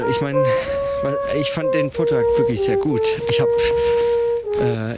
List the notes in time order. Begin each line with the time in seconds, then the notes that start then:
0.00 A#4
0.32 C5
0.63 C#5
1.60 C5
1.94 A#4
2.55 G4
2.88 A4
3.18 A#4
4.43 G#4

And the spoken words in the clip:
ich meine, ich fand den Vortrag wirklich sehr gut. Ich habe äh,